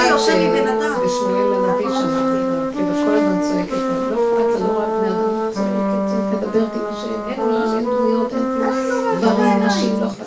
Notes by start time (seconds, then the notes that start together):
0.00 A3
0.91 B3
1.82 C4
2.73 D4
3.69 C4
4.14 A#3
4.58 A3
5.55 G3
6.43 G#3
7.36 A3
7.83 B3
8.31 C4
9.22 G3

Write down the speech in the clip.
יוצא מבן אדם. בשמואל הנביא שם, מפחיד. ברכבת כל הזמן צועקת, לא אכפת לה, לא רואה בני אדם, צועקת, צועקת, מדברת עם השם, אין עולם, אין דמויות, אין כלום, גברים, נשים, לא אכפת